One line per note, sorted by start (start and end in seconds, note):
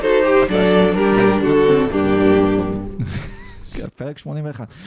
0.00 0.47 D#4
0.00 0.22 F#4
0.00 0.25 A4
0.00 0.48 C5
0.22 0.45 G4
0.22 0.48 G4
0.48 0.95 F#3
0.48 1.65 D4
0.48 0.97 A4
0.48 0.94 D5
0.94 1.41 G3
0.94 1.42 G4
0.94 1.41 A#4
1.41 1.88 D3
1.41 1.89 F#4
1.41 1.91 A4
1.65 1.89 C4
1.89 2.87 G2
1.89 2.84 A#3
1.89 2.85 D4
1.89 2.86 G4